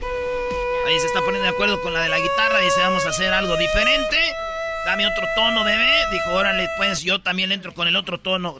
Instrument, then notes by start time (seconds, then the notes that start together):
violin
0.01 B4
2.07 C#5
3.08 D#5
4.13 E5